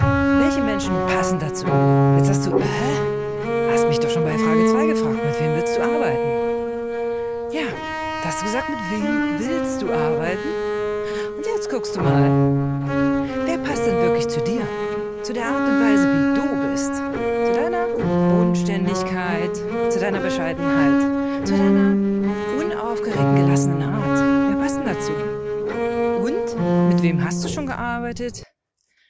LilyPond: \new Staff \with { instrumentName = "double bass" } { \time 4/4 \tempo 4 = 70 cis'4 fis4 cis4 gis4 | ais4 a4 ais2~ | ais4 dis'4. d'8 c'8 ais8 | gis2 cis4 cis'8 c'8 |
ais4 gis4 cis'2 | ais4 f4 fis8 gis8 ais8 c'8 | cis'4 g4 gis4 cis4 | cis'4 gis4 ais4 f4 | }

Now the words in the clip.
Welche Menschen passen dazu? Jetzt sagst du, hä? Hast mich doch schon bei Frage zwei gefragt, mit wem willst du arbeiten? Ja, da hast du gesagt, mit wem willst du arbeiten? Und jetzt guckst du mal, Wer passt denn wirklich zu dir? Zu der Art und Weise, wie du bist? Zu deiner Bodenständigkeit, zu deiner Bescheidenheit, zu deiner unaufgeregten, gelassenen Art. Wer passt denn dazu? Und mit wem hast du schon gearbeitet?